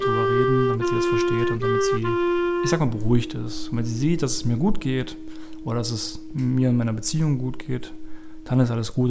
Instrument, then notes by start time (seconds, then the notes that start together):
clarinet
0.00 G4
0.78 F4
1.60 G4
2.01 F4
2.80 D#4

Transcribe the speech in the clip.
drüber reden, damit sie das versteht und damit sie, ich sag mal, beruhigt ist. Und wenn sie sieht, dass es mir gut geht oder dass es mir in meiner Beziehung gut geht, dann ist alles gut.